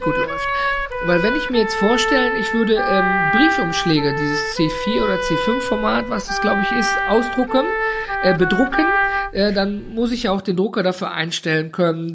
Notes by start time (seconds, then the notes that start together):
0.00 B4
0.27 C#5
0.90 B4
1.53 A4
2.75 G4
3.95 A4
4.55 B4
6.27 G4
7.47 A4
8.07 G4
8.38 F#4
8.71 G4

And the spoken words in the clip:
gut läuft. Weil wenn ich mir jetzt vorstellen, ich würde ähm, Briefumschläge, dieses C4 oder C5-Format, was es glaube ich ist, ausdrucken, äh, bedrucken, äh, dann muss ich ja auch den Drucker dafür einstellen können.